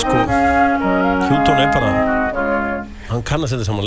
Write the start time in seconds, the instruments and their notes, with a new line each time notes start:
0.00 bassoon C4, clarinet D#4, oboe D#5, flute G5
0.25 bassoon C#4, clarinet C#4, oboe G#4, flute F5
0.79 bassoon F#3, oboe A#4, flute D#5
1.02 flute F5
1.18 flute F#5
1.29 bassoon G#3, oboe G#4, flute F5
1.78 bassoon G#2, clarinet C4, flute D#5
2.06 oboe F#4
2.31 bassoon C#3, clarinet G#3, oboe F4, flute C#5